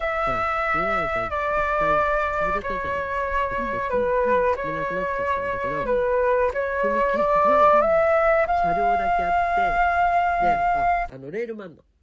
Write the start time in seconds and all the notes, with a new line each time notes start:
0.00 E5
1.30 D5
2.62 C#5
3.90 B4
4.56 C#5
5.85 B4
6.53 C#5
7.17 D5
7.81 E5
8.46 F5